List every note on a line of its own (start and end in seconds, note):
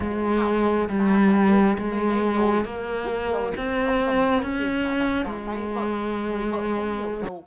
0.00 0.88 G#3
0.89 1.77 G3
1.78 2.64 G#3
2.64 3.53 A#3
3.57 4.42 C4
4.42 5.25 C#4
5.25 7.24 G#3